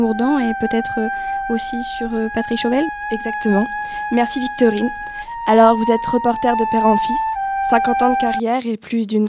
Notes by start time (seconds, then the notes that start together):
0.00 G5
2.08 G#5
5.25 A#5
6.29 A5
7.34 G5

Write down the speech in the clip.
Ourdan et peut-être euh, aussi sur euh, Patrick Chauvel. Exactement. Merci Victorine. Alors, vous êtes reporter de père en fils, 50 ans de carrière et plus d'une